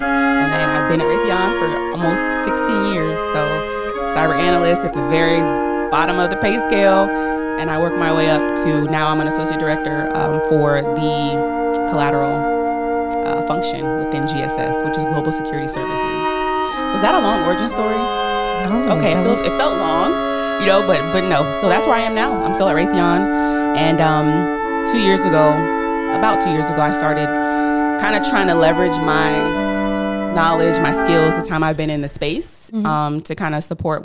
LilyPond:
<<
  \new Staff \with { instrumentName = "flute" } { \time 4/4 \tempo 4 = 61 f''8 dis''8 cis''4 dis''2 | f''4 gis''4 g''4. gis''8~ | gis''4 g''2 f''4~ | f''2 g''2 |
ais''4 gis''4 fis''4 e''4~ | e''2~ e''8 fis''16 g''16 fis''4~ | fis''4 a''4. g''8 fis''4~ | fis''2 e''2 | }
  \new Staff \with { instrumentName = "oboe" } { \time 4/4 gis'4 ais'4 gis'8 ais'8 c''4 | cis''4 ais'2.~ | ais'1~ | ais'1 |
dis''2 c''4 cis''4~ | cis''2. a'4~ | a'1~ | a'4 b'2 a'8 g'8 | }
  \new Staff \with { instrumentName = "clarinet" } { \time 4/4 cis'8 dis'8 f'4 dis'4 gis'4~ | gis'4 f'4 dis'2 | f'4 dis'2 d'4~ | d'2 dis'2 |
fis'4 dis'4 gis'2~ | gis'2 a'8 e'8 d'4~ | d'4 e'8 d'8 e'4 d'4~ | d'2. cis'4 | }
  \new Staff \with { instrumentName = "bassoon" } { \time 4/4 cis'8 c'8 ais4 c'4 gis4 | cis'4 d'4 dis'2 | d'4 dis'4 dis4 ais4~ | ais2 dis2 |
dis'4 c'4 gis4 cis'4~ | cis'2 a4 d'4~ | d'4 cis'2 d'4~ | d'8 cis'8 b8 a8 g4 a4 | }
>>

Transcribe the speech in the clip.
and then I've been at Raytheon for almost 16 years. So cyber analyst at the very bottom of the pay scale, and I work my way up to now I'm an associate director um, for the collateral uh, function within GSS, which is Global Security Services. Was that a long origin story? No. Okay, it feels it felt long, you know, but but no. So that's where I am now. I'm still at Raytheon, and um, two years ago, about two years ago, I started kind of trying to leverage my knowledge, my skills, the time I've been in the space, um, to kind of support